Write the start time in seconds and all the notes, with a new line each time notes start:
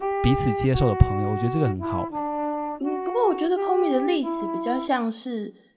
0.00 G4
0.70 F#4
1.76 E4
2.09 D4
2.80 F#4
3.51 G4
4.19 E4